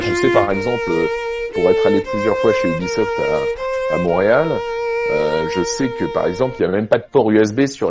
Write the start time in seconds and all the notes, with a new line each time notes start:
0.00 F4
0.49 A#4
1.53 A4
2.05 C5
2.79 A#4
3.56 C5
4.07 A#4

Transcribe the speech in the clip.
Je sais par exemple, pour être allé plusieurs fois chez Ubisoft à, à Montréal, euh, je sais que par exemple, il n'y a même pas de port USB sur